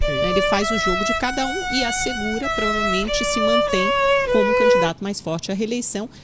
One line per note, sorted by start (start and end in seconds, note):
0.01 0.61 D5
0.61 1.22 E5
1.22 2.42 F#5
2.42 3.04 E5
3.07 3.68 D5
3.68 4.26 C#5
4.26 4.87 B4